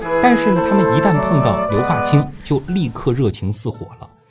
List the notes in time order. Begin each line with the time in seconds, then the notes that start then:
0.00 E3 E4 G#4 B4
0.55 A3 A4 C5
1.12 F#3 A3 D5
1.68 G#3 B3 B4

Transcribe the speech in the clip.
但是呢，他们一旦碰到硫化氢，就立刻热情似火了。